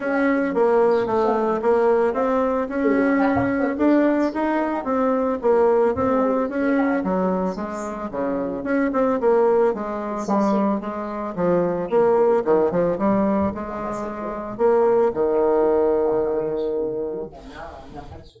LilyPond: \new Staff \with { instrumentName = "bassoon" } { \time 4/4 \tempo 4 = 111 cis'4 ais4 a4 ais4 | c'4 cis'2 d'4 | dis'4 c'4 ais4 c'4 | cis'4 fis4 gis4 cis4 |
cis'8 c'8 ais4 gis4 g4 | gis4 f4 ais4 dis8 f8 | g4 gis2 ais4 | dis1 | }